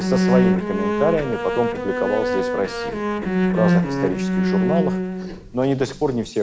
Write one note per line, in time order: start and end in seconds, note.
0.00 0.59 F#3
0.59 1.18 G#3
1.20 1.76 A#3
1.76 2.64 B3
2.66 2.92 A#3
2.92 3.21 G#3
3.25 3.54 F#3
3.54 3.83 F3
3.83 4.11 C#3
4.11 5.28 F#3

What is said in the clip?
со своими комментариями потом публиковал здесь, в России, в разных исторических журналах, но они до сих пор не все